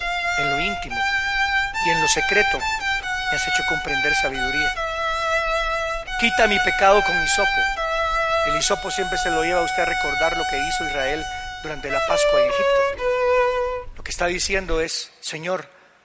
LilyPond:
\new Staff \with { instrumentName = "violin" } { \time 4/4 \tempo 4 = 139 f''2 g''2 | a''4 g''4 a''8 g''8 fis''4~ | fis''4 g''4 fis''4 e''4~ | e''2 fis''2 |
g''2 e''2 | fis''1~ | fis''2.~ fis''8 e''8 | d''4 cis''4 b'2 | }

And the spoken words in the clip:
en lo íntimo. Y en lo secreto me has hecho comprender sabiduría. Quita mi pecado con hisopo. El hisopo siempre se lo lleva a usted a recordar lo que hizo Israel durante la Pascua en Egipto. Lo que está diciendo es, Señor,